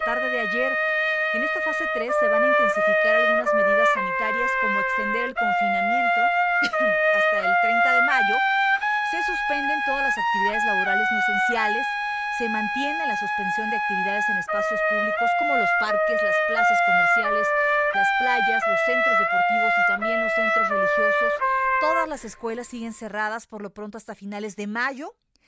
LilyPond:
\new Staff \with { instrumentName = "trumpet" } { \time 4/4 \tempo 4 = 87 dis''2. d''4 | dis''4 d''8. c''2 f''16~ | f''4.~ f''16 dis''4 f''4 g''16~ | g''8. gis''2 ais''8 gis''8 fis''16~ |
fis''8. gis''2.~ gis''16~ | gis''4 dis''4 f''4 dis''4 | f''4 d''4 g''4 e''4 | f''4 e''4 d''4 c''4 | }